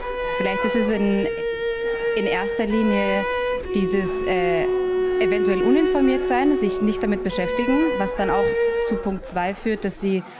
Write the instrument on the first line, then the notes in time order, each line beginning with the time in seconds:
viola
0.00 B4
0.92 A#4
2.69 B4
3.64 F#4
7.29 B4
8.17 A#4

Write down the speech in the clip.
Vielleicht ist es in, in erster Linie dieses äh, eventuell uninformiert sein, sich nicht damit beschäftigen, was dann auch zu Punkt 2 führt, dass sie